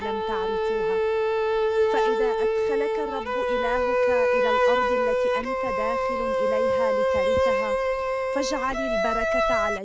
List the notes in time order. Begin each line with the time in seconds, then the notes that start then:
0.00 A4
3.25 B4
5.43 C5
8.73 E5